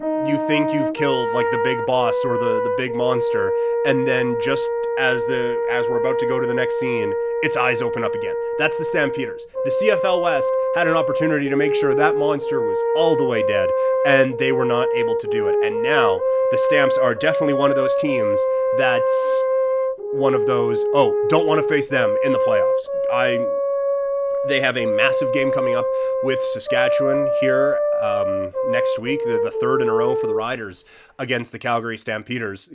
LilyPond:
\new Staff \with { instrumentName = "horn" } { \time 4/4 \tempo 4 = 63 dis'4 ais'4 b'4 ais'4~ | ais'1~ | ais'2 c''2 | gis'4 ais'4 c''4 ais'4 |
gis'8 ais'8 c''4 cis''4 c''4~ | c''4 gis'2 c''4 | cis''2 c''2 | d''2 c''8 ais'8 a'4 | }